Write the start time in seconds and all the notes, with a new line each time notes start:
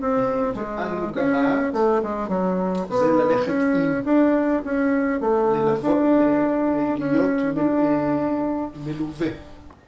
0.00 C4
0.54 G#3
1.14 C#4
1.73 A3
2.03 G#3
2.28 F#3
2.89 B3
3.46 C#4
4.04 D4
4.64 C#4
5.20 A3
5.82 D4
6.98 C#4
7.54 D4